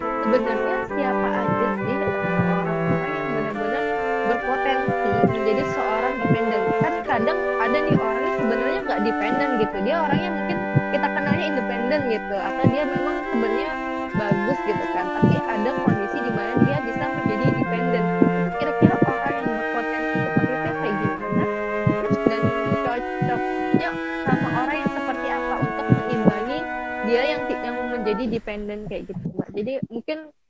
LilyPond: <<
  \new Staff \with { instrumentName = "flute" } { \time 4/4 \tempo 4 = 68 a'4 b'8 c''8 d''4 e''4 | f''4 g''8 f''8 e''4 f''4 | d''4 e''4 fis''4 g''4~ | g''1 |
a''2 g''2 | f''2 g''2 | dis''4 e''4 fis''4 gis''4~ | gis''4 fis''2. | }
  \new Staff \with { instrumentName = "trumpet" } { \time 4/4 e'8 fis'8 g'8 a'8 b'4 cis''4 | d''2 c''2 | d''4 c''8 b'8 a'4 b'4~ | b'2 c''2~ |
c''4 d''2 c''4~ | c''4 d''4 dis''4. cis''8 | c''4 cis''4 b'2 | cis''2 b'4.~ b'16 a'16 | }
  \new Staff \with { instrumentName = "horn" } { \time 4/4 c'4 d'4 g'2 | a'4 g'2 a'4 | g'2 d'2~ | d'2 e'8 f'8 g'8 e'8 |
f'2. e'4 | a'4 ais'2. | gis'2 fis'4 e'4~ | e'2 dis'2 | }
  \new Staff \with { instrumentName = "cello" } { \time 4/4 a4 g4. f8 e8 d8 | d'8 c'8 b4 c'8 b8 a4 | b4 c'4 d'4 g4~ | g2 c'8 d'8 e'8 c'8 |
f'8 e'8 d'8 c'8 ais4 c'4 | f4 ais4 dis'4 dis4 | gis4 cis'4 dis'4 e'8 dis'8 | cis'8 b8 a4 b2 | }
>>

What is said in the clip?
sebenarnya siapa aja sih eh, orang-orang uh, yang benar-benar berpotensi menjadi seorang dependen kan kadang ada nih orang ini sebenarnya nggak dependen gitu. Dia orangnya mungkin kita kenalnya independen gitu atau dia memang sebenarnya bagus gitu kan. Tapi ada kondisi di mana dia bisa menjadi dependen itu kira-kira orang yang berpotensi seperti itu kayak gimana? Terus dan cocoknya sama orang yang seperti apa untuk mengimbangi dia yang yang menjadi dependen kayak gitu jadi mungkin